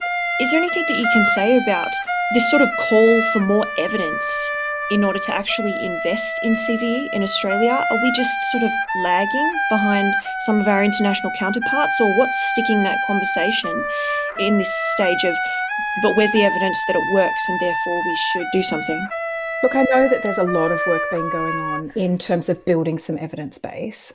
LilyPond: \new Staff \with { instrumentName = "trumpet" } { \time 4/4 \tempo 4 = 88 f''4 e''8 f''8 g''4 f''4 | e''4 d''2. | e''2. f''4 | g''4 a''4 g''4 fis''4~ |
fis''4 g''2. | d''4 e''4 fis''4 gis''4 | a''2. fis''4 | e''2 d''4 cis''4 | }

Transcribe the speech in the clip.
is there anything that you can say about this sort of call for more evidence in order to actually invest in CVE in Australia? Are we just sort of lagging behind some of our international counterparts, or what's sticking that conversation in this stage of, but where's the evidence that it works and therefore we should do something? Look, I know that there's a lot of work being going on in terms of building some evidence base.